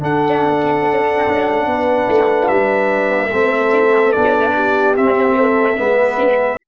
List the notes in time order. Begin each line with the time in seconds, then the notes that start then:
0.00 D4 A4 F#5
1.26 C#4
1.66 B3 B4
2.08 A3
2.48 G3 E5
3.31 A3 C4 A4
4.12 B3 D4 D5
4.55 G4
4.96 C4 E5
5.37 A4
5.76 G#3 B3 B4